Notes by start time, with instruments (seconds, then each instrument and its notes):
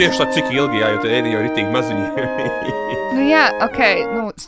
0.00 tuba C4, trombone D#4, horn C5, trumpet A5
0.53 tuba D4, trombone F4, horn A#4, trumpet F5
1.06 trombone D#4, tuba D#4, trumpet G5
1.87 tuba D4
2.12 tuba C4, horn C5, trumpet G#5
2.39 tuba A#3
2.64 tuba G#3, horn C#5, trumpet A#5
2.91 tuba G3
3.18 tuba G#3, horn C5, trumpet G#5
3.70 tuba A#3, trombone C#4, horn A#4, trumpet F#5
3.98 trumpet F5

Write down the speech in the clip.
tieši tā, cik ilgi, jā, jo te ēdi jau ir tik maziņi. Nu, jā, ok. Nu,